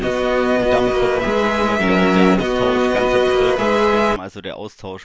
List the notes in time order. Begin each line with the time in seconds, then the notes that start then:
0.00 B3 F#4 D#5
0.59 F#4 B4
0.91 A#3
1.19 G#3 G#4 E5
1.79 F#3 C#4 A#4
2.38 B3 F#4 D#5
2.96 F#4 B4
3.31 A#3
3.57 G#3 G#4 E5